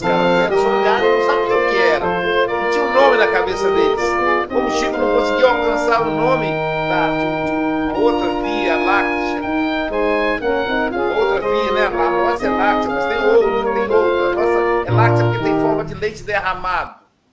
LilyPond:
<<
  \new Staff \with { instrumentName = "oboe" } { \time 4/4 \tempo 4 = 121 f''4 dis''2 d''4 | c''4 d''2 dis''4 | d''4 dis''4 f''2 | g''1 |
ais''4 gis''2 g''4 | gis''4 fis''4 f''4 dis''4 | cis''4 dis''4 f''4 dis''8 cis''8 | f''4 d''4 ais'2 | }
  \new Staff \with { instrumentName = "saxophone" } { \time 4/4 a'4 ais'4 c''4. ais'8 | a'8 c''8 ais'2.~ | ais'8 gis'8 g'4 c''4 ais'4~ | ais'1~ |
ais'1 | c''4 ais'4 gis'8 ais'8 c''4 | ais'4 gis'2 ais'4 | c''4 ais'4 f'4 g'4 | }
  \new Staff \with { instrumentName = "horn" } { \time 4/4 c'4 g'4 f'2~ | f'2. g'4 | f'4 dis'2 d'4 | dis'1 |
f'2. dis'4~ | dis'4 cis'8 dis'8 f'8 g'8 gis'8 fis'8 | f'4 dis'4 cis'8 c'8 ais4 | f'2 d'4 dis'4 | }
  \new Staff \with { instrumentName = "tuba" } { \time 4/4 f4 g4 a4 ais4 | f8 a8 ais4 a4 g8 a8 | ais8 b8 c'8 ais8 gis4 ais4 | dis2. dis'4 |
d'2. dis'4 | gis4 ais8 c'8 cis'4 gis4 | ais4 c'4 cis'4 g4 | a4 ais4 ais,4 dis4 | }
>>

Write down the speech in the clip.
caravelas, olharam e não sabiam o que eram. Não tinha um nome na cabeça deles. Como o Chico não conseguiu alcançar o nome da, de, um, de uma outra via láctea, outra via, né? A nossa é láctea, mas tem outra, tem outra. A nossa é láctea porque tem forma de leite derramado.